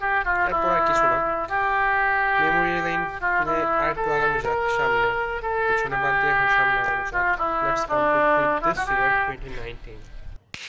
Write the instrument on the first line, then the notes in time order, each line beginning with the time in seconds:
oboe
0.00 G4
0.24 F4
0.50 E4
1.48 G4
3.20 F4
3.45 E4
3.95 A4
4.43 A#4
5.42 A4
5.89 G4
7.12 F4
7.37 E4
7.88 D4
8.60 E4
8.76 F#4
8.85 G4